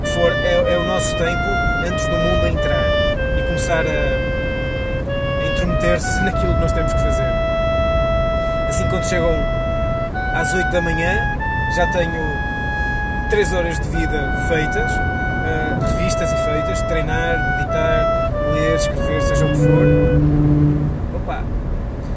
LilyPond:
\new Staff \with { instrumentName = "clarinet" } { \time 4/4 \tempo 4 = 95 d''4 dis''4 f''4 dis''4 | d''4 c''2. | cis''4 dis''8 fis''8 e''2~ | e''1 |
fis''4 gis''4 a''4 gis''4~ | gis''2 fis''2~ | fis''4 e''2 fis''4 | e''4 d''4 cis''4 b'4 | }